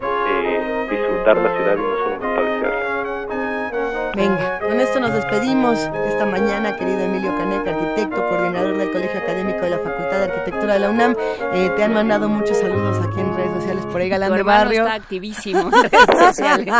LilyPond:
<<
  \new Staff \with { instrumentName = "trumpet" } { \time 4/4 \tempo 4 = 137 cis''4 dis''2 f''8 dis''8 | cis''4 dis''4 f''4 fis''8 gis''8~ | gis''8 fis''4 gis''4 dis''4 f''8~ | f''8 g''4 gis''4 g''4 gis''8~ |
gis''4. g''4 f''4 dis''8~ | dis''2~ dis''8 f''4 fis''8 | gis''4. fis''8 f''4 dis''8 f''16 fis''16 | dis''4.~ dis''16 cis''2~ cis''16 | }
  \new Staff \with { instrumentName = "horn" } { \time 4/4 gis'4. ais'8 c''2 | ais'4 gis'2.~ | gis'8 ais'8 c''8 cis''4 c''4 cis''8 | c''8 ais'4 c''4 ais'4 gis'8~ |
gis'8 ais'2 d''4 ais'8~ | ais'8 c''8 cis''8 dis''8 c''8 cis''4. | dis''8 c''8 cis''8 c''8 cis''8 c''8 ais'8 fis'8 | gis'4. fis'8 f'2 | }
  \new Staff \with { instrumentName = "trombone" } { \time 4/4 f'4 dis'4 gis'4 a'4 | f'8 fis'8 f'8 dis'4 cis'4 dis'8~ | dis'8 cis'8 dis'8 f'8 fis'8 gis'4.~ | gis'8 dis'2 cis'4 dis'8~ |
dis'8 f'4 dis'4 f'4 g'8~ | g'8 gis'2. ais'8 | gis'8 fis'8 f'8 dis'8 cis'2~ | cis'8 ais8 c'4 gis2 | }
  \new Staff \with { instrumentName = "tuba" } { \time 4/4 cis'4 c'4 gis8 fis8 f4 | ais4 c'4 cis'4. c'8~ | c'8 ais4 f8 fis8 gis4 cis8~ | cis8 dis4 gis4 ais4 c'8~ |
c'8 d'4 dis'4 ais4 dis'8~ | dis'8 gis8 ais8 c'8 gis8 cis'8. b16 ais8 | c'8 gis8 a4 ais8 gis8 fis8 dis8 | gis4 gis,4 cis2 | }
>>